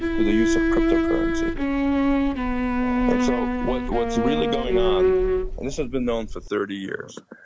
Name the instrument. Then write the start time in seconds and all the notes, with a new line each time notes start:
viola
0.00 E4
1.57 C#4
2.35 B3
3.93 A#3
4.67 F#3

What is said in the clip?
to the use of cryptocurrency. And so, what, what's really going on, and this has been known for 30 years,